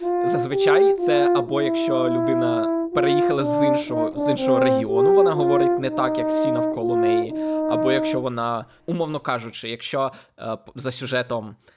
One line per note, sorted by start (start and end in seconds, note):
0.00 0.48 F4
0.50 0.97 G4
0.97 1.45 F4
1.47 2.91 E4
2.91 3.37 F4
3.37 3.86 D4
3.86 4.11 D#4
4.15 4.36 D4
4.36 4.85 C4
4.85 5.33 G4
5.33 5.80 F4
5.80 6.77 D#4
6.79 7.27 F4
7.28 8.25 D#4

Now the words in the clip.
зазвичай це або якщо людина. Переїхала з іншого з іншого регіону, вона говорить не так, як всі навколо неї. Або якщо вона, умовно кажучи, якщо е, за сюжетом